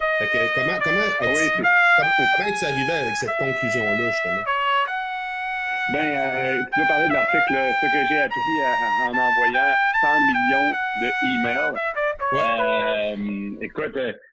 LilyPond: \new Staff \with { instrumentName = "trumpet" } { \time 4/4 \tempo 4 = 148 dis''2 d''4 dis''4 | f''4 g''4 gis''2 | e''2. cis''4 | fis''1~ |
fis''8 g''4 e''8 f''8 g''4.~ | g''8 ais''2 a''4 g''8~ | g''8 a''4 g''4 fis''4.~ | fis''4 e''8 d''8 cis''4 b'4 | }